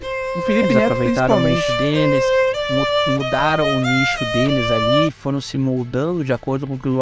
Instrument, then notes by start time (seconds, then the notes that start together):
violin
0.02 C5
1.28 D5
1.94 C5
2.54 D5
3.20 D#5
3.84 F5
4.15 D#5
4.48 D5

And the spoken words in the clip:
O Felipe Eles Neto aproveitaram o nicho principalmente. deles, mu- mudaram o nicho deles ali, foram se moldando de acordo com o que o